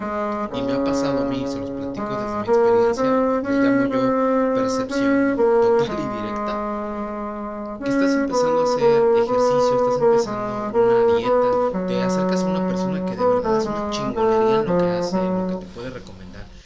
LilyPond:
\new Staff \with { instrumentName = "bassoon" } { \time 4/4 \tempo 4 = 123 gis4 cis2. | gis4 ais4 c'4 cis'4 | c'2 cis'4 ais4 | gis1 |
cis'4 b4 ais4 b4~ | b8 ais8 gis4 ais4 b4 | fis2. b8 a8 | gis4 a4 f4 fis4 | }